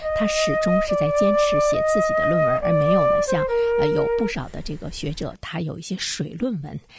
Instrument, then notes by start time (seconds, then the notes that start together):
flute
0.00 D#5
0.87 D5
1.73 D#5
2.60 D5
3.26 C5
3.47 A#4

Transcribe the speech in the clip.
他始终是在坚持写自己的论文，而没有呢像呃有不少的这个学者，他有一些水论文